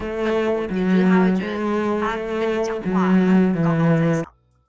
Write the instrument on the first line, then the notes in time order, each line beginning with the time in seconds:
cello
0.00 A3
0.70 F#3
1.41 G#3
2.10 A3
2.84 F#3
3.54 E3